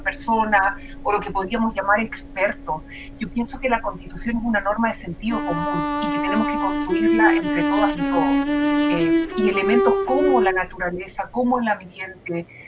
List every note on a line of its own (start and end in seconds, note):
0.00 5.30 C#4
5.30 6.89 D4
6.89 7.42 E4
7.42 7.95 D4
7.97 8.45 C#4
8.45 8.99 D4
8.99 9.25 E4
9.30 9.52 F#4
9.52 10.05 G4
10.07 10.60 F#4